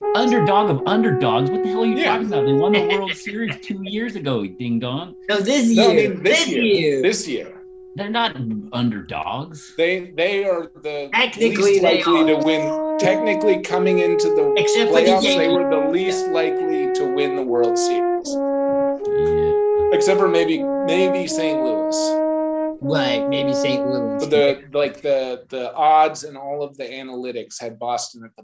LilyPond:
\new Staff \with { instrumentName = "horn" } { \time 4/4 \tempo 4 = 79 gis'4 fis'2 gis'4 | fis'1~ | fis'1~ | fis'1 |
dis'2 gis'2 | cis'4 fis'2 f'4 | cis'4 gis'2 cis'4 | dis'2 cis'2 | }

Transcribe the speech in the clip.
Underdog of underdogs. What the hell are you yeah. talking about? They won the World Series two years ago. Ding dong. No, this year. No, I mean, this, this year. year. This year. They're not underdogs. They they are the technically least likely to win. Technically, coming into the Except playoffs, the they were the least yeah. likely to win the World Series. Yeah. Except for maybe maybe St. Louis. Right, maybe St. Louis. But the like the the odds and all of the analytics had Boston at the